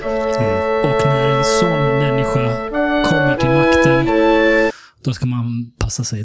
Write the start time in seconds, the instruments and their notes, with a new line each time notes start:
0.00 bassoon A3, viola A4, horn C#5, oboe E5
2.70 bassoon D4, horn D5, oboe F#5
3.05 horn C#5
3.36 viola E4, bassoon E4, horn B4, oboe G#5
4.04 bassoon A3, horn C#5, oboe A5